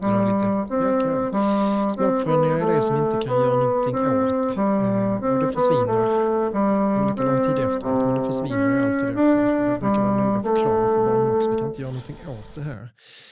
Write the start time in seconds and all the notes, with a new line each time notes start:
0.00 G3
0.69 C4
1.32 G3
1.96 C4
2.26 B3
2.58 A3
3.27 B3
3.91 C4
4.55 G3
5.20 C4
5.54 B3
5.86 A3
6.52 G3
7.16 C4
7.82 C3
8.48 C#4
9.15 D4
9.81 G3
10.43 A3